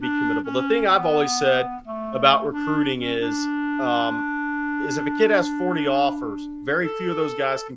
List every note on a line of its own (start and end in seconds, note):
0.00 0.43 D4
0.43 0.88 C#4
0.90 1.81 B3
1.85 2.50 A3
2.50 2.95 D4
2.95 3.18 C#4
3.18 6.81 D4
6.81 7.72 A4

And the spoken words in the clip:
be committable. The thing I've always said about recruiting is, um, is if a kid has 40 offers, very few of those guys can